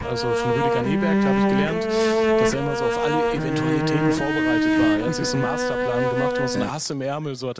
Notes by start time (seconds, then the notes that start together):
0.00 A#3
0.84 G3
1.69 A3
2.53 A#3
3.37 D#3
4.17 D#4
5.00 B3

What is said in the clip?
Also von Rüdiger Neberg, da habe ich gelernt, dass er immer so auf alle Eventualitäten vorbereitet war. Er hat sich so einen Masterplan gemacht, immer so eine Hass im Ärmel, so hat